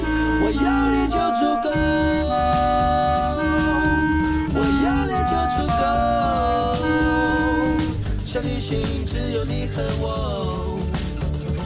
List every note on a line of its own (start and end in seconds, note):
0.00 0.53 D#4
0.53 1.09 C#4
1.09 1.66 A#3
1.68 2.25 D#4
2.27 3.36 B3
3.36 4.49 D#4
4.51 5.07 C#4
5.08 5.64 B3
5.66 6.79 A#3
6.79 7.92 D#4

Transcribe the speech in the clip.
我有你就足够。我有你就足够，小旅行只有你和我，